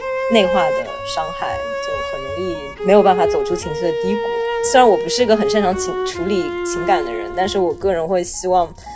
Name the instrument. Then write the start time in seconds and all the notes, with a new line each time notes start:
violin
0.00 C5
0.86 C#5
2.78 G#4
3.61 A#4
5.30 G#4
5.72 F#4
6.13 F4